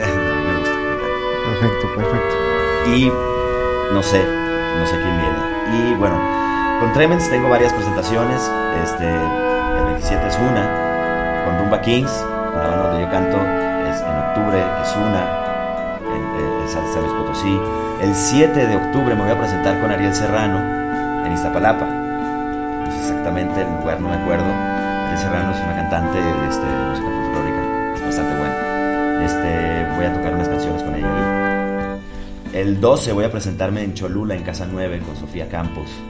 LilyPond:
<<
  \new Staff \with { instrumentName = "flute" } { \time 4/4 \tempo 4 = 60 d''2 e''4 dis''4 | gis''2 a''4 gis''4 | fis''2 e''2 | cis''8 d''8 e''2. |
cis''2 fis''2~ | fis''1 | g''2. a''4 | fis''2. b'4 | }
  \new Staff \with { instrumentName = "oboe" } { \time 4/4 a'4 b'4 cis''4 b'4~ | b'2 cis''4 gis'4 | cis''4 b'4 gis'2 | e'4 a'4 b'2 |
a'1~ | a'1 | b'2 c''8 ais'8 a'4~ | a'2. g'4 | }
  \new Staff \with { instrumentName = "clarinet" } { \time 4/4 fis'2 g'4 fis'4 | e'1~ | e'4 dis'4 b2 | a8 b8 cis'4 b2 |
e'2 d'2~ | d'1~ | d'2 e'2 | d'1 | }
  \new Staff \with { instrumentName = "bassoon" } { \time 4/4 d'4 b4 ais4 b4 | e4 e'8 dis'8 cis'4 b4 | a4 b4 e2 | a2 gis2 |
a2 d2~ | d2. d'4 | g2 c'4 cis'4 | d'2 d4 g4 | }
>>